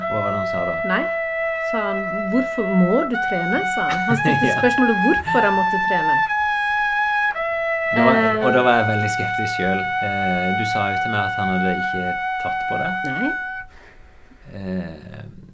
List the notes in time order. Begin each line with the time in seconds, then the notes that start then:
0.00 E5
3.13 F#5
4.16 G#5
5.25 A5
6.28 G#5
7.34 E5
8.41 F#5